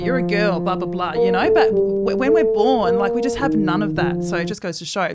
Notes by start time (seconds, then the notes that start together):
0.00 F3
1.13 A#3
1.43 A3
1.71 G3
2.24 A3
2.83 A#3
3.39 D#3
3.96 F3